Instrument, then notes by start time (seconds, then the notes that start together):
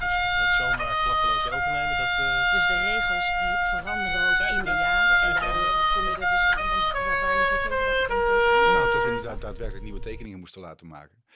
oboe
0.00 F5
0.78 D#5
1.51 F5
3.86 F#5
4.65 F5
5.41 D#5
6.20 F5
6.56 D#5
6.93 C#5
7.70 C5
8.09 A#4